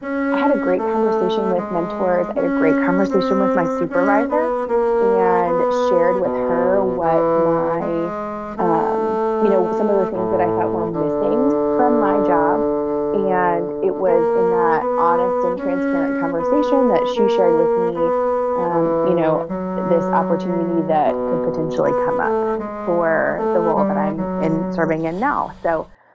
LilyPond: \new Staff \with { instrumentName = "bassoon" } { \time 4/4 \tempo 4 = 77 cis'4 a4 gis4 cis'4 | c'4 cis'8 b8 ais4 b4 | b,4 e4 gis4 a4~ | a4 a,4 d2~ |
d2 ais4 b4 | cis'4 b4 ais4 b4 | e4 fis2 b,4 | b8 a8 gis4 a8 g8 fis4 | }